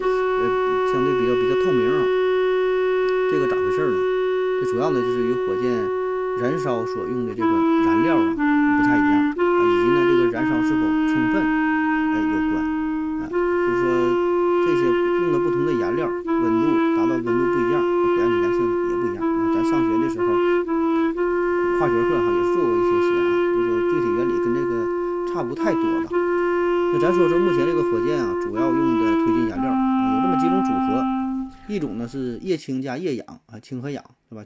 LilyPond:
\new Staff \with { instrumentName = "clarinet" } { \time 4/4 \tempo 4 = 61 fis'1~ | fis'2.~ fis'8 e'8~ | e'8 d'4 f'4 dis'4.~ | dis'4. f'2~ f'8~ |
f'8 e'4 f'2 e'8~ | e'8 f'8 e'8 f'2~ f'8~ | f'2 e'8 f'4.~ | f'4 e'4 c'2 | }